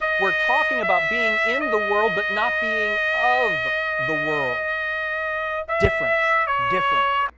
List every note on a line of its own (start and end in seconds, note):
0.00 0.81 D#5
0.81 1.60 E5
1.60 5.65 D#5
5.68 6.46 E5
6.46 7.28 C#5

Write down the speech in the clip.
We're talking about being in the world, but not being of the world. Different, different,